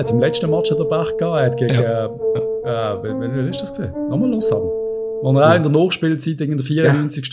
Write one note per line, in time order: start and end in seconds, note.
0.03 0.45 A#3
0.45 1.31 A3
1.31 2.19 A#3
2.19 2.63 A3
2.63 3.06 A#3
3.07 3.49 C4
3.49 3.93 C#4
3.93 4.37 D4
4.39 5.57 A3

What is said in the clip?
Jetzt im letzten Match hat er Pech gehabt. Er hat gegen, ja. äh, äh, wann ist das gesehen? Nochmal Lausanne. Wo er ja. in der Nachspielzeit in der 94.